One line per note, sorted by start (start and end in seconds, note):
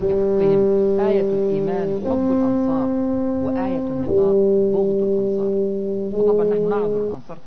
0.00 2.01 G3
2.03 4.07 C4
4.08 6.11 G3
6.11 7.13 G#3